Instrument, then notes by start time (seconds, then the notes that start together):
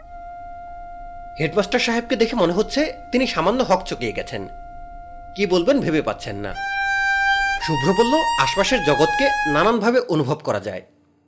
violin
0.00 F5
6.54 G5
7.60 A#5
8.66 G#5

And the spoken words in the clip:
হেডমাস্টার সাহেবকে দেখে মনে হচ্ছে তিনি সামান্য হক চকিয়ে গেছেন। কি বলবেন ভেবে পাচ্ছেন না। শুভ্র বলল, আশপাশের জগৎকে নানানভাবে অনুভব করা যায়।